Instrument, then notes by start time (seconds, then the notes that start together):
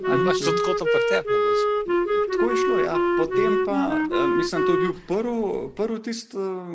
clarinet
0.00 F#4
0.39 G#4
0.82 A#4
1.24 G#4
1.85 F4
2.05 G#4
2.27 F#4
2.36 F4
2.46 F#4
2.90 F4
3.27 F#4
3.68 C#4
3.86 D#4
4.08 F4
4.51 F#4